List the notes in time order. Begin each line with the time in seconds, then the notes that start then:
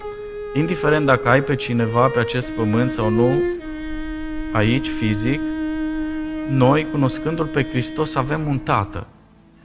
0.00 G#4
1.78 A#4
2.41 D#4
3.00 F4
3.58 D#4